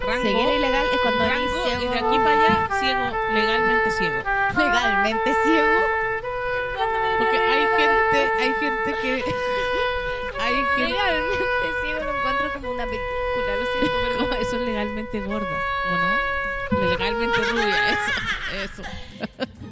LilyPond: \new Staff \with { instrumentName = "oboe" } { \time 4/4 \tempo 4 = 106 b'2.~ b'8 a'8~ | a'8. g'8. a'2 g'8 | f'8 g'8 a'2 b'4 | a'1~ |
a'16 b'2 cis''4 b'8.~ | b'4~ b'16 cis''4 b'4.~ b'16~ | b'2. cis''4~ | cis''4. b'8 ais'4 gis'4 | }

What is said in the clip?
rango. Ceguera ilegal es cuando eres rango, ciego. y de aquí para allá ciego, legalmente ciego. ¿Legalmente ciego? Perdón, no me Porque hay gente, esto. hay gente que hay gente Legalmente ciego lo encuentro como una película, lo siento, perdón. eso es legalmente gorda, ¿o no? Legalmente rubia, eso, eso.